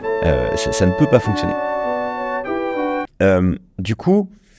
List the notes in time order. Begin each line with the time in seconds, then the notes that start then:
0.00 A3 E4 C#5 A5
1.23 D4 F#4 D5
1.53 C#4
1.83 B3
2.15 C#5
2.44 E4 G4 B4 G5
2.73 D4 F#4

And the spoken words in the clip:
Euh, ça, ne peut pas fonctionner. Euh, du coup,